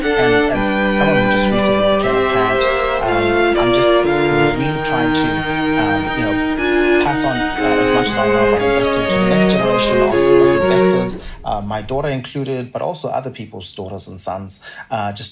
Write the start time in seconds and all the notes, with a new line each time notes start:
0.00 D4 A4 F#5
0.53 G3 B4 G5
1.51 G4 D5
2.01 C4 C5 E5
2.55 A#3
3.01 A3 F4 F5
3.54 A#3 A#4 D5
4.03 D3 F5
4.54 D#3 D#4 G5
6.07 D#4
6.57 D4 F4 G#5
7.05 D#4 F#5
7.57 C4 G#4
8.05 G#3 G#4
8.11 C5
8.58 C#4 C#5 F5
8.82 D#5
9.07 F#3 A#4
9.58 G#3 G#4 C5
9.88 F#4
10.10 C#3 F4 G#4 C#5
10.59 F#3 F#4 A#4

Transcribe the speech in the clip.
And as someone who just recently became a parent, um, I'm just really trying to, um, you know, pass on uh, as much as I know about investing to the next generation of, of investors, uh, my daughter included, but also other people's daughters and sons, uh, just